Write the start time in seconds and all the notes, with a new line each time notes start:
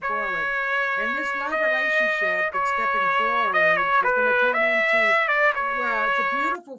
0.01 C#5
1.50 D#5
2.52 C#5
3.53 D#5
3.77 C#5
4.03 B4
4.53 E5
5.27 D5
5.55 C#5